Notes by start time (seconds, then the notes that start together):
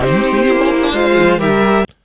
0.00 C4 D#4 G4 C5
0.46 A#3 E4
0.92 G#3 F4 C5 F5
1.38 G3 G4 A#4 E5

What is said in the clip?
are you seeing both sides, or you just